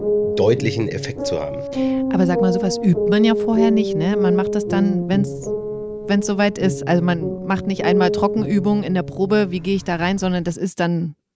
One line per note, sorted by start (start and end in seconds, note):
0.00 0.57 G#3
0.57 1.16 C#3
1.17 1.74 C#4
1.74 2.32 C4
2.32 2.91 A#3
2.93 3.52 G#3
3.54 4.09 G3
4.09 4.68 G#3
4.68 5.12 F3
5.12 5.41 C#3
5.45 6.61 G#3
6.61 7.19 C#3
7.19 7.78 F#3
7.79 8.37 G#3
8.37 9.55 C#3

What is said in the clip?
deutlichen Effekt zu haben. Aber sag mal, sowas übt man ja vorher nicht, ne? Man macht das dann, wenn es wenn es soweit ist. Also man macht nicht einmal Trockenübungen in der Probe, wie gehe ich da rein, sondern das ist dann.